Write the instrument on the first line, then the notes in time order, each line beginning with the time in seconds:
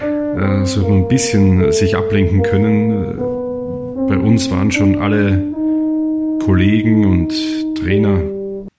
tuba
0.00 D4
0.42 C4
0.81 A#3
1.56 A3
2.37 A#3
3.17 B3
3.95 C4
4.73 D4
5.52 D#4
7.87 G3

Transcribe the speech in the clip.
äh, so hat man ein bisschen sich ablenken können. Bei uns waren schon alle Kollegen und Trainer